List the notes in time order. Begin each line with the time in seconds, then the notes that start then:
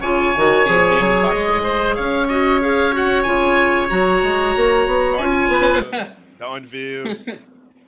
0.00 C#3 F4 C#5 G#5
0.36 D#3 F#4
0.65 F3 G#4
1.00 F#3
1.30 G#3 D#5
1.63 C5
1.94 C#4 C#5 F5
2.28 F#4 D#5
2.60 G#4 F5
2.92 F#4 F#5
3.22 C#3 F4 G#5
3.88 F#3 F#4 A#5
4.22 G#3
4.56 A#3
4.86 B3
5.17 C#4 F4 G#5
5.48 B3 B4